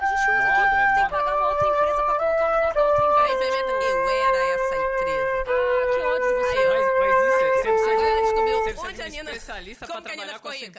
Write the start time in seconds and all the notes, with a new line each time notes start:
0.00 G5
1.10 D5
2.18 E5
2.74 D5
3.27 C5
5.46 B4
6.55 C5
7.65 A4